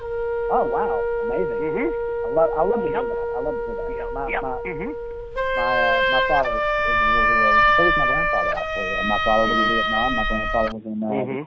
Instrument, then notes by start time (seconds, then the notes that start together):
oboe
0.00 A#4
5.36 C5
6.43 D5
8.55 D#5